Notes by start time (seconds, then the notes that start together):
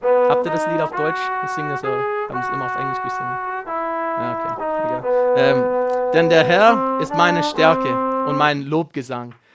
0.02 B3
0.45 D#4
0.93 F#4
1.83 G#4
2.33 F#4
3.66 E4
4.59 D#4
5.02 B3
6.65 C4
7.08 D4
7.56 C4